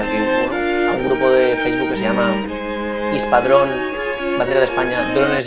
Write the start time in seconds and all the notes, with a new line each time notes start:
0.00 C4 D#4 C5 A5
0.48 D4 F4 A#4 F5
0.98 D#4 G5
1.94 G3 A#5
2.46 G#3 C5 G#5
3.42 C#4 F4 C#5
3.69 D#4 F#4
3.92 F4 G#4
4.18 C#4 F4
4.42 F#4 A#5
4.56 A#3
4.68 F4 G#5
4.90 C4 D#4 D#5
5.17 F#5